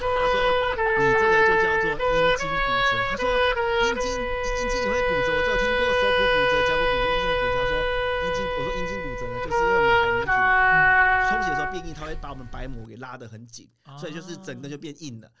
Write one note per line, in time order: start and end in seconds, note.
0.00 0.76 B4
0.76 1.95 A4
1.98 2.38 B4
2.38 3.17 C#5
3.18 3.55 B4
3.55 3.95 A#4
3.95 9.48 B4
9.50 10.26 A#4
10.26 11.84 F#4